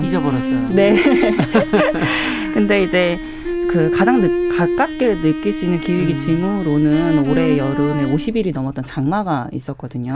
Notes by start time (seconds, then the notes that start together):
0.00 C4
0.70 F4
1.39 D#4
3.44 F4
4.82 D#4
6.91 D4
7.25 C4
7.57 D4